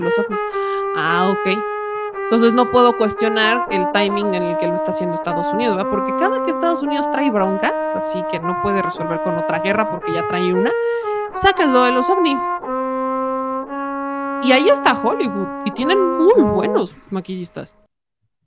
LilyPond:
\new Staff \with { instrumentName = "trombone" } { \time 4/4 \tempo 4 = 114 ais'8 gis'8 g'4 gis'2 | g'2 gis'8 f'8 d'8 dis'16 f'16 | dis'2 d'4 c'4~ | c'4 d'4 dis'2 |
f'4 dis'2 gis'4 | ais'4 gis'8 fis'8 f'2 | c'2 cis'2~ | cis'2 c'4 gis4 | }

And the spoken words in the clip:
los ovnis. Ah, ok. Entonces no puedo cuestionar el timing en el que lo está haciendo Estados Unidos, ¿verdad? Porque cada que Estados Unidos trae broncas, así que no puede resolver con otra guerra porque ya trae una, sacan lo de los ovnis. Y ahí está Hollywood, y tienen muy buenos maquillistas.